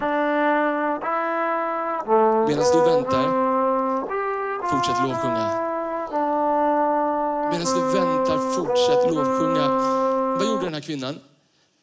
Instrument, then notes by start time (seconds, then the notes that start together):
trombone
0.00 D4
1.02 E4
2.04 A3
2.56 B3
3.04 C4
4.09 G4
4.61 F4
5.08 E4
6.10 D4
7.62 C4
8.66 B3
9.13 C4